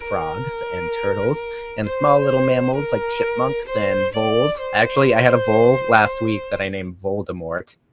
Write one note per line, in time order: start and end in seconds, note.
0.00 1.81 A#4
1.84 2.73 C5
2.73 3.65 A#4
3.66 4.12 C5
4.13 4.57 D5
4.57 6.63 C5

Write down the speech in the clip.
frogs and turtles and small little mammals like chipmunks and voles. Actually, I had a vole last week that I named Voldemort.